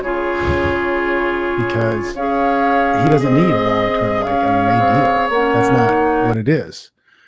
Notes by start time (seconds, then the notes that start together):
0.00 C#3 F4 G#4 C#5
2.14 C#4 G#4 C#5 F5
3.20 C4 D#5
4.23 C#4 C#5 F5
4.78 C4
5.29 A#3 C#4 F#5
5.83 D#4